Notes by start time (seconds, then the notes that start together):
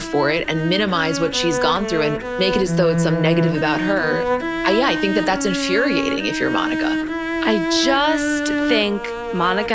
0.00 E4
0.44 D#4
0.91 C#4
1.32 B3
1.76 A3
2.21 B3
2.66 E3
3.54 D#4
3.97 B3
4.40 E4
4.84 D#4
5.32 C#4
6.19 D#4
7.07 E4
7.96 D4
8.81 A#3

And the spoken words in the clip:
for it and minimize what she's gone through and make it as though it's some negative about her. I, yeah, I think that that's infuriating if you're Monica. I just think Monica